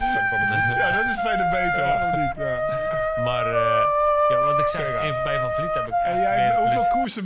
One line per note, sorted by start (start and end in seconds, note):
0.00 1.16 G5
1.16 2.34 F5
2.36 3.52 D#5
3.52 4.69 D5
4.69 5.87 D#5
5.89 7.05 F5